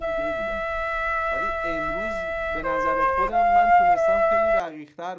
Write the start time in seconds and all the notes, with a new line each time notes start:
0.00 E5
2.63 C5
3.31 F5
3.95 E5